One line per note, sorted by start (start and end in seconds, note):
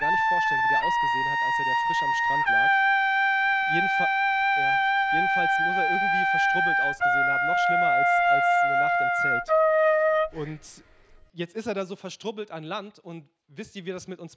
0.00 0.81 A5
0.81 2.45 A#5
2.45 6.97 G5
6.99 9.46 F5
9.48 10.30 D#5